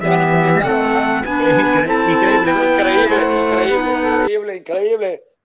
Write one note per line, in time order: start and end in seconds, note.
0.00 0.62 E3
0.00 0.62 B3
0.00 0.62 G4
0.00 0.61 E5
0.62 1.23 A3
0.62 1.25 C4
0.62 1.23 A4
0.62 1.24 F#5
1.24 1.85 B3
1.24 1.85 D4
1.24 1.84 B4
1.24 1.86 G#5
1.84 2.44 C4
1.84 3.68 E4
1.84 2.45 A4
1.84 2.46 A5
2.44 3.05 B3
2.44 3.06 B4
2.44 3.07 G5
3.08 3.69 A3
3.08 3.68 C5
3.08 4.28 F#5
3.68 4.28 B3
3.68 4.28 D#4
3.68 3.98 B4
4.00 4.28 A4